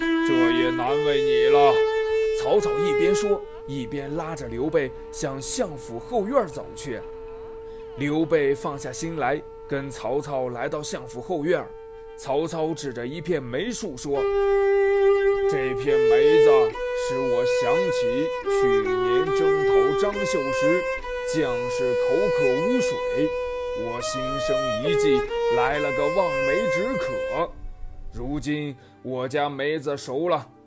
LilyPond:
\new Staff \with { instrumentName = "violin" } { \time 4/4 \tempo 4 = 70 e'4 a'2 gis'4 | a'1~ | a'1~ | a'1~ |
a'8 g'2 a'4 b'8~ | b'4. g'8 fis'8 g'4 c''8~ | c''8 b'2.~ b'8 | dis''4 gis'8 ais'8 c''2 | }